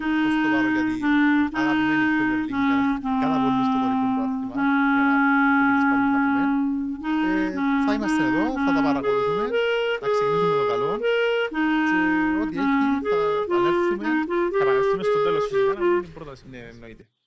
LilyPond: \new Staff \with { instrumentName = "clarinet" } { \time 4/4 \tempo 4 = 120 dis'2 d'4 dis'4~ | dis'4 cis'4 c'2~ | c'4 cis'2.~ | cis'2 dis'4 cis'4 |
dis'4 cis'4 gis'4 ais'4 | gis'2 ais'4 dis'4~ | dis'4 cis'4 gis'4 f'4 | dis'8 f'8 g'4 gis'4 g'8 f'8 | }